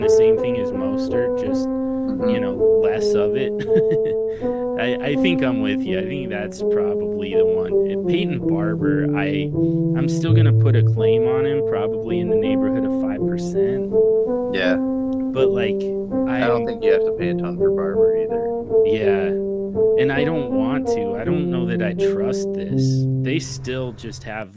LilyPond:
\new Staff \with { instrumentName = "tuba" } { \time 4/4 \tempo 4 = 82 a8 b8 c'8 b8 c'4 b8 a8 | gis4 a4 b4 c'4 | fis4 gis4 a8 g8 f8 e8 | d4 e4 a,4 a4~ |
a8 f16 a16 c'4 f8 g8 a8 b8 | c'4 g4 c'8 ais8 a8 f8 | g8 a8 ais8 a8 g4 a8 b8 | c'8 ais8 f4 g4 c4 | }